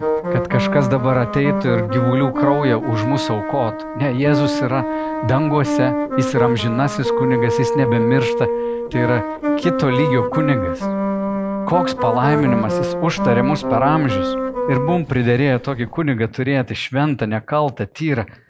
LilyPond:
\new Staff \with { instrumentName = "bassoon" } { \time 4/4 \tempo 4 = 128 dis8 f8 g4 gis4 g8 f8 | c'4 d'4 dis'2~ | dis'4 d'4 dis'2 | d'4 c'8 ais8 gis4 ais4~ |
ais2. dis'4 | d'8 c'8 b4 c'4 g4~ | g4 c'8 b8 a8 g8 f4 | g4 c4 c'4 b4 | }